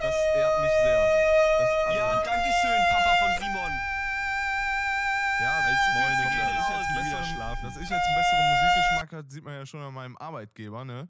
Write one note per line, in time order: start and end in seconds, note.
0.00 2.26 D#5
2.26 3.40 F5
3.40 7.90 G5
7.90 9.02 F5